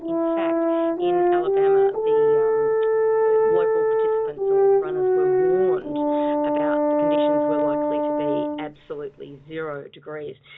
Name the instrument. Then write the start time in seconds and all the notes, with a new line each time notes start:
horn
0.00 E4
0.97 F4
1.43 G4
1.94 A4
4.37 G4
4.83 F#4
5.84 D4